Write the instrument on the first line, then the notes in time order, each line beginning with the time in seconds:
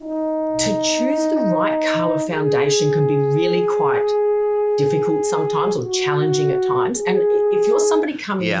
horn
0.00 D#4
2.31 G#4
5.77 F#4
6.93 G#4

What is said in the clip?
to choose the right color foundation can be really quite difficult sometimes or challenging at times. And if you're somebody coming Yeah.